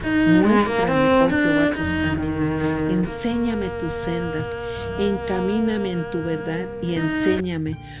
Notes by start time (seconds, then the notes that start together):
0.03 D#4
0.44 G#3
0.66 A#3
0.87 C4
1.29 D4
1.75 D#4
2.16 D#3
3.06 A#3
6.95 D#4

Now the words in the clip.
Muéstrame, oh Jehová, tus caminos, enséñame tus sendas, encamíname en tu verdad y enséñame,